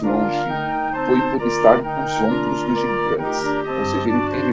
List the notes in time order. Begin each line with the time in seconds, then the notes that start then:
0.00 D4 F4 A#4 F5
0.47 D#4 G5
0.92 C4 C5 A5
1.37 A#3 F4 D5 A#5
1.82 D#4 A#4 G5
2.26 D4 F4 A#5
2.72 A#3 D5
3.17 D#4 G4 A#4 G5
3.40 D4 A#5
3.64 C4 D#5 A5
4.06 D4 F#4 D5
4.30 C5